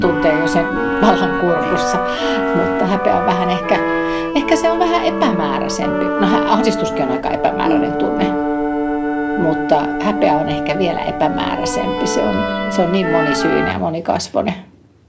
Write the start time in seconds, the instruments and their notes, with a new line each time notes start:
0.00 bassoon B3, clarinet D4, oboe F#4, flute B4
0.70 bassoon A#3, clarinet C#4, flute C#5
1.44 bassoon B3, clarinet B3, flute D5
2.15 bassoon A#3, clarinet C#4, flute E5
2.87 clarinet B3, bassoon B3, flute D5
3.59 bassoon E3, clarinet E4, oboe G#4
4.31 bassoon A3, oboe A4
4.37 flute C#5
5.05 bassoon G3
5.78 bassoon F#3, clarinet D4, flute D5
6.14 bassoon D3
6.49 bassoon A3, flute E5
6.87 clarinet C#4
7.21 bassoon D3, clarinet D4, flute F#5
10.13 bassoon D4
11.21 bassoon C#4
11.53 bassoon B3, oboe B4
11.95 bassoon A3
12.29 bassoon G3, flute E5
13.01 bassoon A3, clarinet C#4, oboe A4
13.38 oboe G4